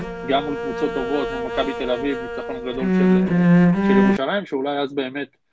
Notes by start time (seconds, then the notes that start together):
0.00 A#3
2.80 F#3
3.29 F3
3.73 G3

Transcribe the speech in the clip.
גם מול קבוצות טובות, מול מכבי תל אביב, ניצחון גדול של, אה, של ירושלים, שאולי אז באמת